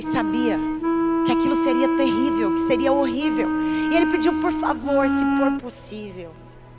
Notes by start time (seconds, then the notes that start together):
0.00 D#4
0.79 E4
3.17 D#4
4.82 C#4